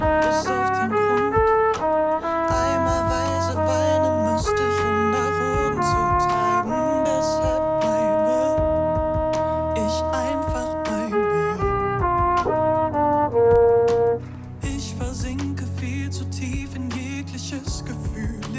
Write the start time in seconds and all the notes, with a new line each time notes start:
0.00 D#4
0.45 F#4
0.90 G#4
1.32 A4
1.80 D#4
2.21 E4
3.54 D#4
4.45 G#4
5.76 F4
6.68 D#4
11.11 G#4
11.58 G4
12.01 F4
12.47 D#4
12.92 D4
13.31 A#3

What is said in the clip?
bis auf den Grund. Eimerweise weinen müsste ich, um nach oben zu treiben. Deshalb bleibe ich einfach bei mir. Ich versinke viel zu tief in jegliches Gefühl.